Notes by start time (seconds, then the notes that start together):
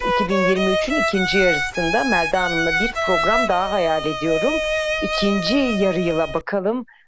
0.00 B4
0.29 C#5
0.55 D#5
0.89 E5
1.13 F#5
1.74 G#5
2.34 F#5
2.95 E5
3.49 D#5